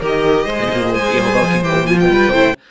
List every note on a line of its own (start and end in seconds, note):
0.00 0.44 D#3
0.00 0.48 G4
0.00 0.44 A#4
0.06 0.94 D#5
0.44 0.67 G#3
0.44 1.64 G#4
0.44 2.05 C5
0.69 0.92 A#3
0.92 1.15 G#3
0.92 1.63 G#5
1.17 1.40 G3
1.41 1.63 F3
1.63 1.86 E3
1.63 1.86 G4
1.63 1.86 G5
1.86 2.08 F3
1.86 2.32 F4
1.86 1.98 G#5
1.99 2.55 G5
2.08 2.31 G3
2.08 2.31 B4
2.31 2.54 A3
2.31 2.55 E4
2.31 2.55 C5